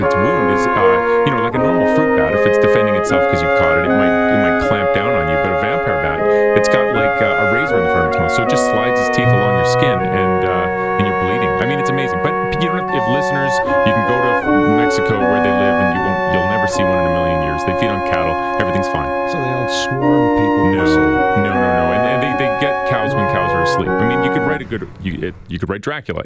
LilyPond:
<<
  \new Staff \with { instrumentName = "trumpet" } { \time 4/4 \tempo 4 = 78 cis''2 dis''2 | f''4 fis''4 f''2 | dis''4 f''4 fis''8 f''8 dis''4~ | dis''4 cis''2.~ |
cis''8. a''4 gis''4 fis''4 gis''16~ | gis''8. a''4 gis''2~ gis''16~ | gis''2 ais''4 fis''4 | gis''2. fis''4 | }
  \new Staff \with { instrumentName = "horn" } { \time 4/4 gis'4 ais'4 gis'8 ais'8 c''4 | cis''4 dis''4 cis''2 | c''4 cis''2~ cis''8 b'16 ais'16 | b'4 ais'2.~ |
ais'8. cis''4. b'8 a'4 d''16~ | d''8. cis''2.~ cis''16~ | cis''2 ais'2 | dis''4 cis''4. b'8 ais'4 | }
  \new Staff \with { instrumentName = "trombone" } { \time 4/4 f'2 dis'4 gis'4~ | gis'1~ | gis'2 fis'2~ | fis'1~ |
fis'4.~ fis'16 f'4 fis'4~ fis'16~ | fis'4.~ fis'16 f'2~ f'16~ | f'2. fis'4~ | fis'2 f'4 cis'4 | }
  \new Staff \with { instrumentName = "tuba" } { \time 4/4 cis'8 c'8 ais4 c'4 gis4 | cis'4 c'4 cis'2 | gis4 cis'4 ais4 b4 | b,4 fis2.~ |
fis4.~ fis16 cis'4 d'8 cis'8 b16~ | b8. fis4 cis'2~ cis'16~ | cis'2 d'4 dis'8 cis'8 | b4 cis'4 cis4 fis4 | }
>>